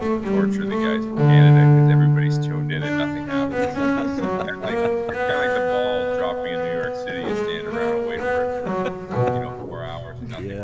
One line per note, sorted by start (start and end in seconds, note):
0.00 0.23 A3
0.23 0.70 G3
0.70 1.17 A3
1.17 2.81 D3
2.81 3.27 D4
3.27 3.50 C#4
3.51 3.74 B3
3.74 4.20 C#4
4.20 4.67 F#3
4.68 5.12 A#3
5.12 7.23 B3
7.27 7.72 G#3
7.72 8.19 A#3
8.19 8.65 B3
8.65 9.12 F#3
9.14 9.61 B2